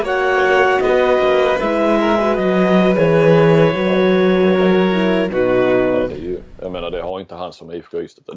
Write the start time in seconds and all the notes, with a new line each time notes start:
0.00 A#3 F#4 C#5
0.06 F#5
0.80 B3 B4 D#5
1.18 A#3
1.59 G#3 E4 E5
2.00 A#4
2.19 F#4 B4
2.35 F#3 D#5
2.94 E3 G#4 C#5
3.72 F#3 F#4
4.52 A#4
4.92 E4
5.31 B2 D#4 F#4 B4